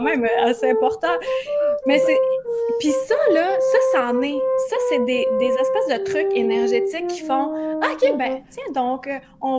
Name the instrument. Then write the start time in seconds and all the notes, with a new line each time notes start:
horn
0.00 A4
0.17 A#4
0.58 A4
1.02 B4
1.23 C5
1.46 D5
1.82 C5
2.44 A#4
2.85 C5
3.09 D5
3.46 C5
4.06 B4
4.30 C5
4.69 B4
5.10 C5
5.93 G4
6.97 F4
7.17 D#4
8.01 D4
8.22 C4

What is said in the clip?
même euh, assez important. Mais c'est. Puis ça, là, ça, c'en est. Ça, c'est des, espèces de trucs énergétiques qui font ah, OK, ben, tiens, donc, on